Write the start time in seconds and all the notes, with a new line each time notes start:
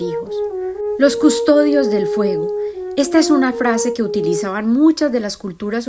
0.00 A#4
0.26 G#4
0.50 F#4
0.74 G#4
1.01 A#4
1.50 G#4
2.73 F#4
3.01 F4
3.49 A#4
4.00 G#4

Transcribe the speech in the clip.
hijos. Los custodios del fuego. Esta es una frase que utilizaban muchas de las culturas